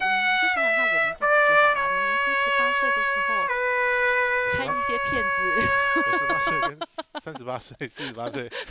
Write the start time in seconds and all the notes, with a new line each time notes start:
0.00 F#5
0.56 E5
1.21 D5
1.75 C#5
3.48 B4
4.67 C#5